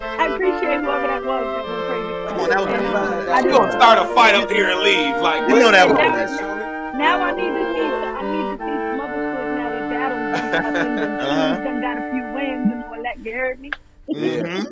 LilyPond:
<<
  \new Staff \with { instrumentName = "flute" } { \time 4/4 \tempo 4 = 147 e''4 f''2 e''4 | d''1 | dis''4 f''4 d''4 dis''4 | f''4 g''2.~ |
g''2. a''4 | ais''4 g''4 fis''2~ | fis''1~ | fis''1 | }
  \new Staff \with { instrumentName = "oboe" } { \time 4/4 c''8 b'8 a'4 d''4 c''4~ | c''2 b'2 | c''2 ais'2~ | ais'1~ |
ais'4 d''4 c''2 | b'4 a'2.~ | a'1~ | a'1 | }
  \new Staff \with { instrumentName = "clarinet" } { \time 4/4 a'8 g'8 f'8 e'8 g'2 | a'2 g'2~ | g'4 f'2 dis'4~ | dis'8 d'8 dis'2.~ |
dis'4 d'4 e'4 fis'4 | g'4 e'4 d'2~ | d'1~ | d'1 | }
  \new Staff \with { instrumentName = "bassoon" } { \time 4/4 a4 d'8 c'8 b4 c'4 | f2 g2 | c'8 ais8 a4 ais8 gis8 g8 dis8 | ais4 dis2. |
dis'4 b4 ais4 a4 | g4 a4 d2~ | d2 d'2~ | d'1 | }
>>